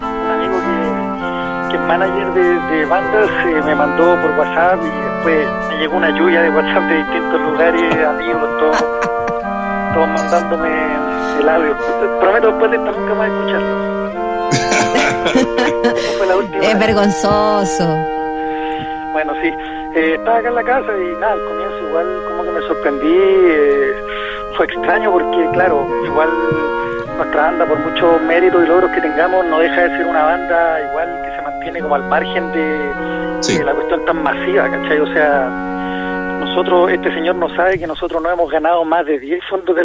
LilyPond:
<<
  \new Staff \with { instrumentName = "flute" } { \time 4/4 \tempo 4 = 51 a'4. ais'8 c''4 a'4 | d''4 ais'4 c''4 d''4 | dis''2 d''4 dis''4 | f''4 d''4 g''2~ |
g''4 dis''2.~ | dis''4 f''4 cis''4 dis''4 | fis''4 f''2 ais'4 | b'4 cis''8. b'16 ais'2 | }
  \new Staff \with { instrumentName = "oboe" } { \time 4/4 e'4 f'4 g'4 f'4 | a'4 g'4. f'4. | g'4 f'2 ais'4 | c''4 ais'2.~ |
ais'4 c''2.~ | c''2 ais'4 gis'4~ | gis'2. fis'4~ | fis'4 gis'4 fis'2 | }
  \new Staff \with { instrumentName = "clarinet" } { \time 4/4 c'1 | a4 d'4 c'4 ais4~ | ais4 c'4 ais8 c'8 g'4 | f'2 dis'2~ |
dis'2 gis'2~ | gis'4 f'2 dis'4~ | dis'4 cis'2. | dis'4 cis'2. | }
  \new Staff \with { instrumentName = "bassoon" } { \time 4/4 a8 g8 f4. e8 f4 | fis4 g4 a4 ais4 | g4 a4 ais8 a8 g4 | a4 ais4 dis2~ |
dis4 gis2.~ | gis4 a4 ais4 c'4~ | c'4 cis'4 cis4 fis4 | f8 dis8 f4 fis2 | }
>>